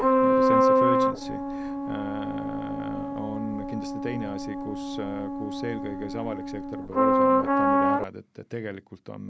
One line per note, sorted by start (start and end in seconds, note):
0.00 1.13 C4
1.13 6.90 C#4
6.93 7.44 C4
7.44 8.02 C#4